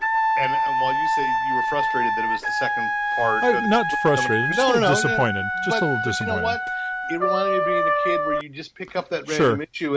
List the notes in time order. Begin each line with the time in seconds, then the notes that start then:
0.00 A5
2.42 G#5
4.81 F#5
7.21 D5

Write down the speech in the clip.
and, and while you say you were frustrated that it was the second part, I- the- not frustrated, just a little disappointed. Just a little but You know what? It reminded me of being a kid where you just pick up that Sure, issue